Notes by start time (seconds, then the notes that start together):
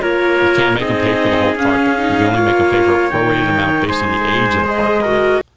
0.00 A#3 F4 A#4 C#5
0.79 C4 D#4 G#4 D#5
1.55 C#4 F5
1.97 D#4
2.33 A#3 F4 C#5
3.09 D#3 D#4 G5
3.88 G#3 C5 G#5
4.64 G#4 D#5
5.01 F#4 A#4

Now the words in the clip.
you can't make them pay for the whole carpet. You can only make them pay for a prorated amount based on the age of the carpet now.